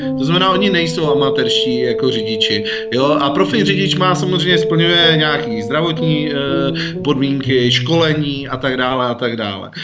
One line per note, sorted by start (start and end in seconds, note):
0.00 0.50 C4
0.51 1.01 B3
1.02 3.00 A3
3.00 3.49 D4
3.51 4.49 D3
4.49 4.98 A3
4.99 5.96 A#3
5.96 6.46 B3
6.47 6.93 E3
6.93 7.43 F#3
7.44 7.94 B2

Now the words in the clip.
To znamená, oni nejsou amatérští jako řidiči. Jo? A profi řidič má samozřejmě splňuje nějaký zdravotní e, podmínky, školení a tak dále a tak dále.